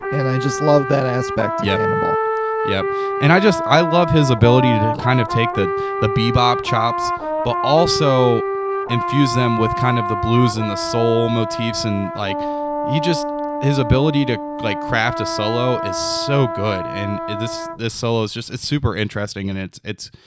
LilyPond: \new Staff \with { instrumentName = "trombone" } { \time 4/4 \tempo 4 = 108 g'2~ g'8 e'8 a'4~ | a'4 g'4 e'2 | d'4 e'8 f'8 g'2 | f'4 dis'8 f'8 g'2 |
f'2. e'4~ | e'2 d'2~ | d'2. e'4~ | e'1 | }